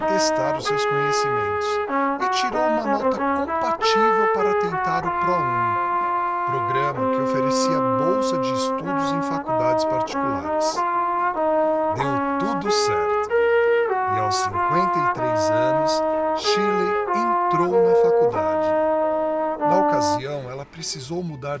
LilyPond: \new Staff \with { instrumentName = "trombone" } { \time 4/4 \tempo 4 = 95 dis'4 gis'2 cis'8 fis'8 | dis'8 cis'16 c'16 cis'8 e'8 a'4 gis'8 fis'8 | f'2. c'4~ | c'2 cis'4 dis'4 |
cis'8 dis'8 f'4 dis'4 cis'4 | gis'4 ais'4 fis'4 f'4 | dis'2 gis'4 f'4 | ais4 dis'2 d'4 | }